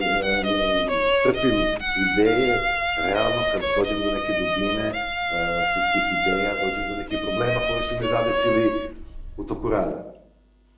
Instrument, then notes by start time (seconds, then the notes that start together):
violin
0.00 F5
0.22 F#5
0.43 D#5
0.88 C#5
1.34 D#5
1.79 F#5
2.25 F5
3.14 D#5
3.60 C#5
3.83 D#5
4.92 F5
7.10 D#5
8.02 C#5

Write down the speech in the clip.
e, crpim ideje, realno kad dođem do neke dubine e, svih tih ideja, dođem do nekih problema koji su me zadesili u toku rada.